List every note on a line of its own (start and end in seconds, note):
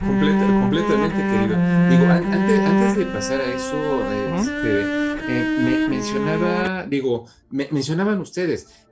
0.01 0.72 G3
0.72 1.09 G#3
1.11 1.48 G3
1.48 2.22 F3
2.23 2.95 G3
2.95 4.43 C4
4.44 5.18 D4
5.20 5.91 D#4
5.91 6.65 G#3